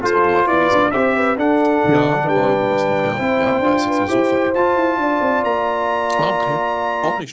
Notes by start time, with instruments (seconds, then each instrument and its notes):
0.00 trombone F4, tuba F4, horn A4, trumpet C5
0.45 tuba E4, horn B4, trumpet D5
0.72 tuba D4
0.90 tuba C4, trombone G4, horn C5, trumpet E5
1.15 horn B4
1.36 tuba D4, trombone D4, horn A4, trumpet F#5
1.84 tuba D3
2.25 tuba G3, horn B4, trumpet G5
3.15 tuba C4, trombone E4, horn C5
3.59 tuba D4, trombone F4
3.87 horn B4
4.08 tuba E4, trombone G4, horn C5
4.54 tuba F4, trombone F4, trumpet A5
4.75 tuba E4
4.97 tuba D4, horn D5
5.20 tuba C4
5.43 tuba A#3, trumpet A#5